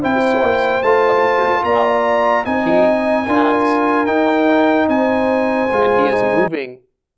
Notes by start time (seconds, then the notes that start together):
0.00 C4 E4 C5 G5
0.42 A#3
0.82 A3 F4 A5
1.63 A#3 D5 A#5
2.45 C4 D#4 D#5 G#5
3.25 D4 F4 A#4
4.06 D#4 G5
4.88 C4 C5 G#5
5.71 G#3 F4
6.11 D#4